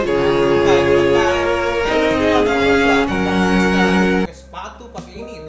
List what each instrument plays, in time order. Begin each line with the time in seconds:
0.00 cello C#3, viola F4, violin C#5
0.06 violin G#4
1.24 cello A#3, violin A#4
1.85 cello C4, viola D#4, violin D#5
2.17 violin G#4
2.45 cello C#4, viola C#4, violin F5
3.07 cello F#3, violin A#4 F#5